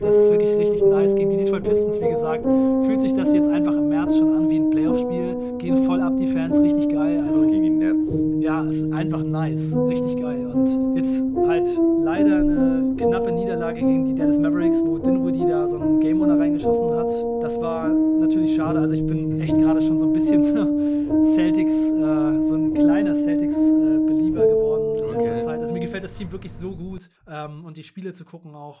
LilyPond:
\new Staff \with { instrumentName = "tuba" } { \time 4/4 \tempo 4 = 74 gis4 g4 gis8 ais8 c'4 | d'4 dis'4 b4 c'4 | d'4 dis'4 dis2 | b4 c'4 f'8 e'8 d'8 c'8 |
ais4 c'8 d'8 e'8 c'8 f'8 dis'8 | d'8 ais4. dis'4 dis4 | dis'4 d'4 dis'2 | d'4 dis'4 a4 ais4 | }